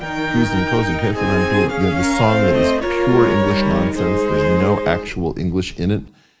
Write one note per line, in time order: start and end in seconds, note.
0.00 0.58 D#3
0.00 1.69 D#4
0.00 1.11 A#4
0.00 1.12 G5
0.59 1.15 D#4
1.11 1.70 C4
1.11 1.95 G#4
1.11 1.68 G#5
1.68 2.25 C#4
1.68 2.53 F5
2.01 2.27 A#4
2.25 2.82 A3
2.25 2.81 C4
2.25 2.81 C5
2.54 2.80 D#5
2.80 3.09 A#3
2.80 3.37 F4
2.80 3.94 A#4
2.80 3.92 C#5
3.09 3.37 G#3
3.37 3.93 G3
3.37 5.08 D#4
3.94 5.07 G#3
3.94 5.08 G#4
3.94 5.06 C5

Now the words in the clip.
"Prisencolinensinainciusol"? The, the song that is pure English nonsense. There's no actual English in it,